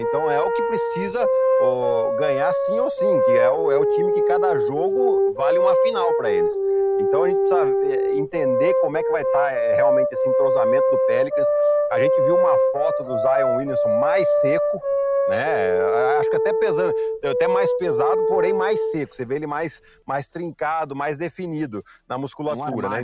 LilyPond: \new Staff \with { instrumentName = "horn" } { \time 4/4 \tempo 4 = 101 ais'2 c''4 cis''4~ | cis''4 c''4 gis'2 | g'4 c''4 ais'8 gis'8 g'4~ | g'2 c''4 ais'8 c''8 |
d''4 c''2 d''4 | c''4. d''8 e''4 d''4~ | d''4 cis''4 a'2~ | a'4 b'4 a'2 | }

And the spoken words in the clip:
Então é o que precisa ganhar sim ou sim, que é o, é o time que cada jogo vale uma final para eles. Então a gente precisa é, entender como é que vai estar tá, é, realmente esse entrosamento do Pelicans. A gente viu uma foto do Zion Williamson mais seco, né? Acho que até pesando, até mais pesado, porém mais seco. Você vê ele mais, mais trincado, mais definido na musculatura, um armário, né?